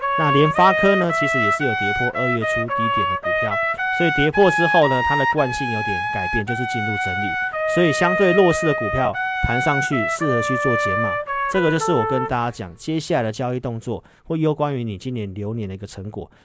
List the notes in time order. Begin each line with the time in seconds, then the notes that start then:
0.00 C#5
0.54 D#5
1.08 E5
1.59 F#5
2.14 E5
2.41 D#5
2.68 C#5
3.23 D#5
3.49 E5
3.77 F#5
4.32 G#5
4.82 A#5
5.37 G#5
6.47 F#5
7.52 D#5
9.13 F#5
9.91 E5
10.19 D5
11.26 C#5
11.53 B4
11.80 A4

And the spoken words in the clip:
那联发科呢，其实也是有跌破二月初低点的股票，所以跌破之后呢，它的惯性有点改变，就是进入整理。所以相对弱势的股票弹上去，适合去做减码。这个就是我跟大家讲，接下来的交易动作会有关于你今年流年的一个成果。